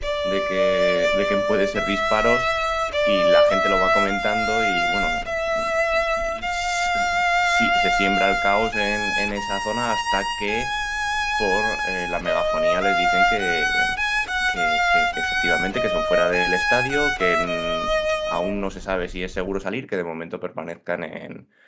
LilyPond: \new Staff \with { instrumentName = "violin" } { \time 4/4 \tempo 4 = 103 d''2. e''4~ | e''4 d''4 e''4 f''4~ | f''4 e''2 f''4~ | f''2. gis''4 |
ais''2 gis''2~ | gis''4 dis''4 f''4 fis''4 | gis''8 fis''8 f''4 fis''4 dis''4 | gis''4 fis''8 e''8 dis''2 | }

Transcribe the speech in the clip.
de que, de que puede ser disparos y la gente lo va comentando y bueno, se siembra el caos en, en esa zona hasta que por eh, la megafonía les dicen que, que, efectivamente que son fuera del estadio, que aún no se sabe si es seguro salir, que de momento permanezcan en,